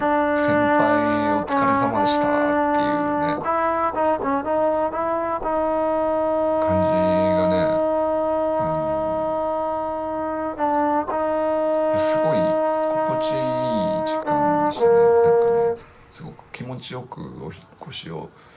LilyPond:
\new Staff \with { instrumentName = "trombone" } { \time 4/4 \tempo 4 = 122 d'2. cis'4 | d'2. e'4 | dis'8 cis'8 dis'4 e'4 dis'4~ | dis'1~ |
dis'1~ | dis'4. d'4 dis'4.~ | dis'1~ | dis'4 d'4 ais2 | }